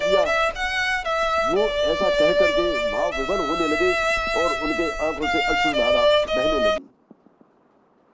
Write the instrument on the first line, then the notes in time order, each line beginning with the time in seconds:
violin
0.00 D5
0.25 E5
0.55 F#5
1.04 E5
1.55 D5
3.11 E5
5.22 F5
5.73 D5
6.27 D#5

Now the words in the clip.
दिया, वो ऐसा कह करके भाव विवल होने लगे और उनके आँखों से अश्रुधारा बहने लगी।